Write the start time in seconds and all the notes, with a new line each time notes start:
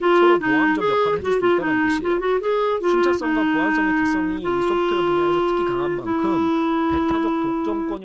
0.01 F4
0.39 D#4
0.78 G#4
1.22 F#4
1.40 F4
1.60 D#4
2.01 F4
2.19 F#4
2.40 G#4
2.80 F4
3.19 D#4
4.42 F4
6.03 E4